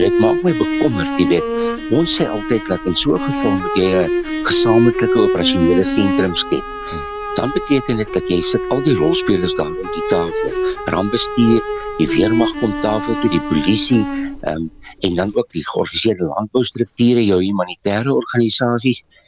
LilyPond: \new Staff \with { instrumentName = "viola" } { \time 4/4 \tempo 4 = 134 f'4 dis'4 cis'4 ais4 | dis'2. cis'4 | gis'8 fis'8 f'8 dis'8 f'4 fis'4 | c'4 cis'4 gis'2~ |
gis'2 fis'2~ | fis'2 gis'4 a'8 fis'8 | gis'2. e'4 | d'2. cis'4 | }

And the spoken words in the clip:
Dit maak my bekommerd, jy weet. Ons sê altyd dat in so 'n geval moet jy 'n gesamentlike operasionele sentrum skep. Hmm. Dan beteken dit dat jy sit al die rolspelers daar om die tafel. Rampbestuur, die weermag kom tafel toe, die polisie, ehm um, en dan ook die georganiseerde landboustrukture, jou humanitêre organisasies,